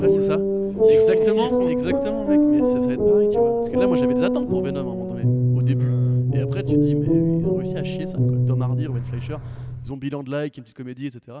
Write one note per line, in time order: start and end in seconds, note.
0.00 0.74 G3
0.77 1.49 A3
1.49 1.86 B3
1.89 2.26 C#4
2.26 2.59 D4
2.59 2.96 B3
2.98 3.34 G#3
3.34 3.71 A#3
3.73 4.47 B3
4.48 5.21 F#3
5.21 6.30 B2
6.30 6.67 C#3
6.68 7.05 D3
7.06 7.43 E3
7.43 8.17 F#3
8.17 8.91 B2